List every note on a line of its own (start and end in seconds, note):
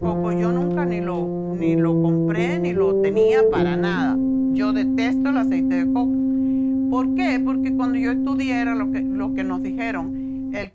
0.01 1.58 F3
1.58 2.35 E3
2.35 2.74 F3
2.74 3.13 G3
3.13 3.53 A3
3.55 3.94 F3
3.94 10.65 C4